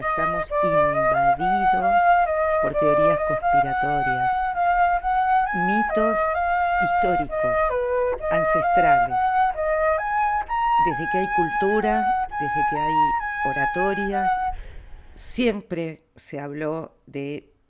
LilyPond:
\new Staff \with { instrumentName = "flute" } { \time 4/4 \tempo 4 = 132 dis''4 d''4 dis''8 f''8 fis''4 | f''4 dis''4 d''4 dis''8 f''8 | fis''2 f''4 fis''4 | gis''4 dis''4 f''2 |
dis''4 b'4 dis''4 f''4 | fis''4 dis''4 gis''4 ais''4 | gis''2 fis''4 gis''4 | ais''4 gis''2 fis''4 | }